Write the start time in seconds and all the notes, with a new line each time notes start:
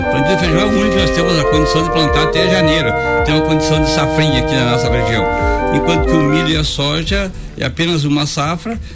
0.00 B3 D4 D5 G5
0.46 C4 G4 C5 D#5
1.18 A#3
1.41 A3 F4
1.86 A#3 A#4 D5
2.11 G#3
2.33 G3 D#4 D#5
2.57 D#3
2.80 A#3 F5
3.03 D4
3.26 D#3 D#4 G5
4.65 A#3 F5
4.89 C5
5.12 D4 A#4
5.36 G#4
5.58 B3 G4 G5
5.83 F5
6.05 C4 D#5
6.28 F5